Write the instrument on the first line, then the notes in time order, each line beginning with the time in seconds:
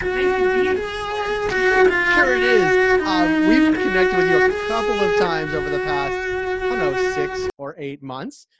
cello
0.01 F#4
0.75 G#4
1.50 F#4
1.88 F4
2.25 F#4
2.99 D#4
3.75 F#4
4.49 G#4
5.25 F#4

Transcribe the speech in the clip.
It's nice to be in the store. I'm sure it is. Uh, we've connected with you a couple of times over the past, I don't know, six or eight months.